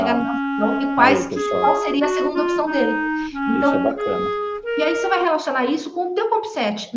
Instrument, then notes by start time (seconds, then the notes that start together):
clarinet
0.00 C#4
1.33 G#4
1.97 F#4
2.31 F4
2.63 D#4
3.31 C#4
3.94 G#4
4.63 A#4